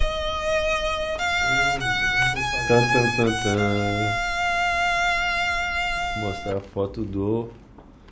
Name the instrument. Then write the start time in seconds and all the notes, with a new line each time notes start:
violin
0.00 D#5
1.18 F5
1.80 F#5
2.35 G#5
3.26 F#5
3.57 F5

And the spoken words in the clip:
Ô, pro Instagram. Tan, tan, tan, tan. Mostrar a foto do